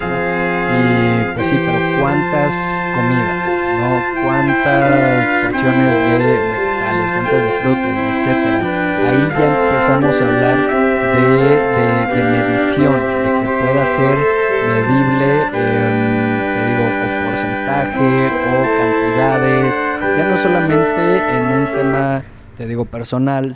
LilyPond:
<<
  \new Staff \with { instrumentName = "trumpet" } { \time 4/4 \tempo 4 = 87 f''2 g''4 a''4~ | a''2 g''16 a''16 g''8 f''4 | g''4 a''4. g''4.~ | g''4. f''4 d''4 e''8~ |
e''8 f''2 e''4.~ | e''4. a''4 g''4.~ | g''2. a''4 | fis''4 g''4 e''2 | }
  \new Staff \with { instrumentName = "trumpet" } { \time 4/4 gis'2 c''2~ | c''2. b'4 | c''1~ | c''8 b'4 a'4 g'4.~ |
g'8 a'4 g'2 c''8~ | c''2~ c''8 b'4.~ | b'2 c''2 | d''8 c''8 b'4 a'4. g'8 | }
  \new Staff \with { instrumentName = "cello" } { \time 4/4 c'2 g'4 f'4~ | f'2~ f'8 e'8 f'4 | e'4 f'2~ f'8 e'8~ | e'8 d'4 c'4 d'4 c'8~ |
c'4. d'4 c'4 g'8~ | g'8 a'4 d'2~ d'8~ | d'2 e'2 | d'2. cis'4 | }
  \new Staff \with { instrumentName = "tuba" } { \time 4/4 f2 e4 f4~ | f4 f'4 e'4 d'4 | c'8 ais8 a8 g8 f8 a8 c'4~ | c'8 f8 g8 a4 b4 c'8~ |
c'8 a4 b4 c'4. | b8 a8 g8 fis4 g4.~ | g2 c'8 b8 a4~ | a4 g4 a2 | }
>>